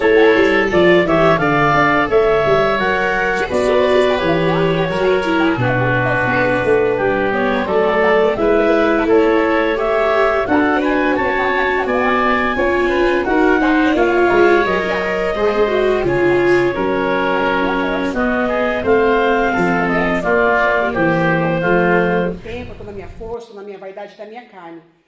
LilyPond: <<
  \new Staff \with { instrumentName = "clarinet" } { \time 4/4 \tempo 4 = 86 cis''4 d''8 e''8 f''4 e''4 | fis''4 d''4 cis''2 | b'2~ b'8 cis''8 d''4 | e''4 cis''4 e''4 fis''8 gis''8 |
a''4 gis''2 fis''4 | f''4 dis''2 cis''4~ | cis''2 dis''4 f''4~ | f''8 dis''8 d''4 c''2 | }
  \new Staff \with { instrumentName = "oboe" } { \time 4/4 a'4. cis''8 d''4 cis''4~ | cis''4 b'2 ais'4 | fis'2 g'4 a'4 | b'4 a'4 cis''4 a'8 b'8 |
cis''4 d''4 cis''8 b'8 ais'8 c''8 | cis''2 c''4 gis'4 | ais'2 fis'8 gis'8 c''4 | a'4 f'4 g'4 f'4 | }
  \new Staff \with { instrumentName = "viola" } { \time 4/4 e'4 f'8 g'8 a'2 | ais'4 fis'4 g'4 fis'8 e'8 | d'2~ d'8 b8 a4 | e'2 g'4 fis'4~ |
fis'2 f'4 fis'8 dis'8 | f'4 ais'4 gis'8 fis'8 f'4 | cis'2 b4 c'4~ | c'4 ais2 a4 | }
  \new Staff \with { instrumentName = "tuba" } { \time 4/4 a8 g8 f8 e8 d8 d'8 a8 g8 | fis4 b4 e4 fis4 | b,4 b8 a8 g4 fis4 | gis4 a2 d'4 |
cis'4 b4 cis'4 dis'4 | ais8 gis8 fis4 gis4 cis4 | fis2 b4 a4 | f4 ais4 e4 f4 | }
>>